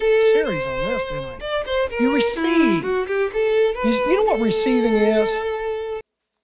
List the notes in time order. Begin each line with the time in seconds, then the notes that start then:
0.00 A4
0.44 C5
1.40 D5
1.65 C5
1.90 A#4
2.36 E4
2.83 F#4
3.07 G4
3.33 A4
3.75 B4
4.26 A4